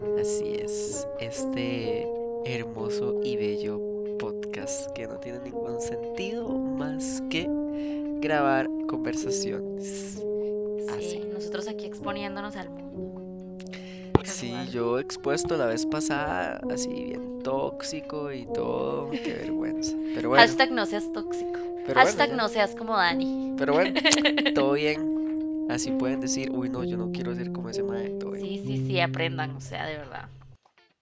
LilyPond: \new Staff \with { instrumentName = "tuba" } { \time 4/4 \tempo 4 = 65 gis4 cis'8 c'8 ais4 gis4~ | gis4 cis'4 ais4 c'4 | d'4 dis'4 g4 gis4~ | gis4 cis'4 fis2 |
fis'8 f'8 dis'8 cis'8 b4 cis'4 | ais4 dis'4 e'4 f'4 | ais4 c'4 d'4 dis'4 | c'4 f4 g4 c4 | }